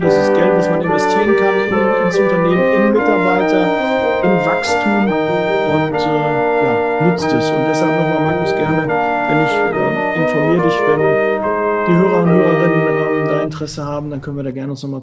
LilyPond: <<
  \new Staff \with { instrumentName = "trumpet" } { \time 4/4 \tempo 4 = 142 g'2 d''2~ | d''2 dis''4 f''4 | g''2 f''2 | g''2 f''2~ |
f''4 g''2.~ | g''4 f''2 dis''4~ | dis''4 d''4 dis''4 c''4~ | c''4 dis''2. | }
  \new Staff \with { instrumentName = "horn" } { \time 4/4 d'2 a'4 ais'4 | c''4 b'4 c''4 ais'4~ | ais'4 c''2 ais'4~ | ais'1~ |
ais'1~ | ais'1~ | ais'8 gis'8 ais'2 gis'4~ | gis'4 ais'2. | }
  \new Staff \with { instrumentName = "trombone" } { \time 4/4 b2 d'4 g'4 | a'4 g'2 f'4 | dis'2. d'4 | dis'2 d'2~ |
d'4 dis'2.~ | dis'4 d'2 dis'8 d'8 | dis'4 f'4 dis'2~ | dis'4 g'2. | }
  \new Staff \with { instrumentName = "tuba" } { \time 4/4 g2 fis4 g4 | fis4 g4 c'4 d'4 | dis'8 d'8 c'8 ais8 gis4 ais4 | dis8 f8 g8 dis8 ais2~ |
ais4 dis2~ dis8 f8 | g8 dis8 ais4. gis8 fis4 | b4 ais8 gis8 g4 gis4~ | gis4 dis2. | }
>>